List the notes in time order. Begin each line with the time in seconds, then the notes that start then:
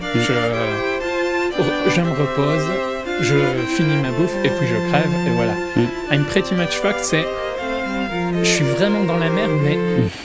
0.00 D4 A#4 D5 F5
0.51 E4 G4 C5 G5
1.00 F4 A5
1.50 B3 D4 D5 G5
2.00 C4 G4 C5 E5
3.04 D4 F4 F5
3.30 B4
3.54 C4 E4 C5 G5
3.79 A#3
4.03 A3 F4 A5
4.31 G3
4.56 F3
5.58 F4
5.82 E4
6.05 D4 D5
6.33 C4
6.56 B3 G4 G5
6.81 F5
7.07 C4 C5 D#5
7.33 A#3
7.57 A3 C4 F5
7.85 G3
8.08 F3 F4 A#4
8.32 A4 D#5
8.56 A#3 A#4 D5
8.84 C5
9.09 D#3 G4
9.59 F3 F4 A4
9.84 D#4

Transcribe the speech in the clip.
Mm. Je, je me repose, je finis ma bouffe et puis je crève et voilà. Mm. I'm pretty much fucked, c'est je suis vraiment dans la merde, mais Mm.